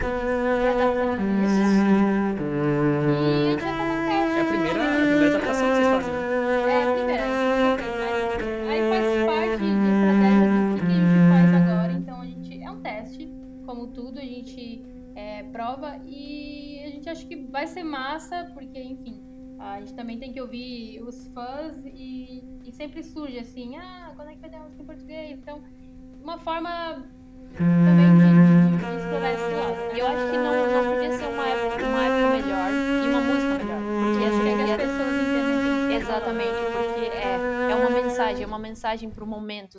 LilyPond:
\new Staff \with { instrumentName = "cello" } { \time 4/4 \tempo 4 = 50 b4 g4 d4 e'4 | d'8 c'8 b4 c'8 ais8 a4 | g4 f4 c'2~ | c'1~ |
c'1~ | c'2. f4 | ais4 b4 ais8 c'8 cis'4 | gis4 cis'4 ais4 b4 | }